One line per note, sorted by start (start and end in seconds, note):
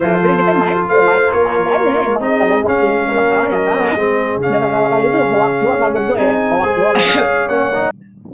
0.00 0.88 F3
0.00 2.19 F4
0.00 0.90 A4
0.00 0.87 C5
0.88 1.32 A3
0.88 1.32 C5
0.88 1.32 F5
1.32 2.19 A#3
1.32 2.21 A#4
1.32 2.20 C#5
2.19 2.64 C4
2.19 2.64 D#4
2.19 3.07 G#4
2.19 2.66 D#5
2.66 3.97 C#4
2.66 3.08 C#4
2.66 3.51 F5
3.07 3.50 A#3
3.07 3.96 A#4
3.50 3.94 F#3
3.50 4.39 D#5
3.95 4.36 G#3
3.95 4.41 C4
3.95 6.62 G#4
4.36 5.69 C#3
4.36 6.16 C#4
4.36 5.94 F5
5.70 6.14 C#4
5.94 6.17 F#5
6.16 6.62 C4
6.16 6.60 D#4
6.16 7.05 G#5
6.62 7.04 G#3
6.62 7.49 G#4
6.62 7.06 C5
7.04 7.48 C#4
7.04 7.91 C#5
7.04 7.48 F5
7.48 7.91 A#3
7.48 7.72 C#4
7.48 7.91 F#5
7.73 7.91 D#4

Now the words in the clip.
bela Madrid kita main ya main apa adanya emang keadaan waktu yang emang kalah ya kalah dan kalau kalau gitu hoak doang kalau menurut gue ya hoak doang ya.